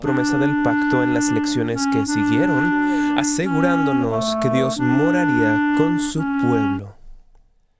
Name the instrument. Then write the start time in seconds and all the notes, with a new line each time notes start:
clarinet
0.03 D4
1.72 C#4
2.06 D4
3.42 C#4
4.08 A3
4.76 D4
6.14 C#4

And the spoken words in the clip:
promesa del pacto en las lecciones que siguieron, asegurándonos que Dios moraría con su pueblo.